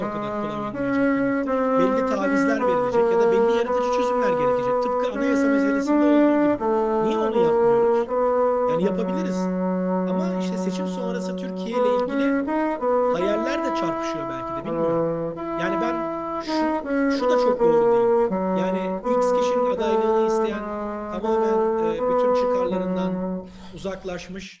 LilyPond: \new Staff \with { instrumentName = "bassoon" } { \time 4/4 \tempo 4 = 82 gis4 cis'4 c'4 cis'8 b8 | ais4 b2 cis'4 | d'4 a4 ais4 b4 | fis1 |
b8 cis'8 dis'8 b8 e'2 | e4 e'4. dis'8 cis'8 b8 | ais4 fis4 b4 a4 | gis4 a4 b4 fis4 | }